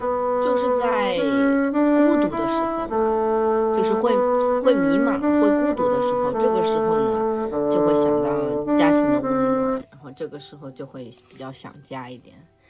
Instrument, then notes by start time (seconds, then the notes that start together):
bassoon
0.00 B3
1.16 C#4
1.72 D4
2.30 E4
2.89 A3
4.04 B3
4.61 C#4
5.20 D4
5.76 B3
6.32 A3
7.50 D3
8.65 D4
9.22 C4